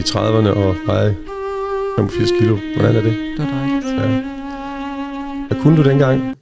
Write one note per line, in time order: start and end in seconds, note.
0.00 1.25 D#4
1.26 2.11 G4
2.11 2.54 F4
2.55 3.40 D#4
3.41 3.81 C#4
3.81 4.22 C4
4.22 5.48 C#4
5.50 6.33 C4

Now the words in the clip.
30'erne og vejede 85 kilo. Hvordan Ja. er det? Det var dejligt. Ja. Hvad kunne du dengang,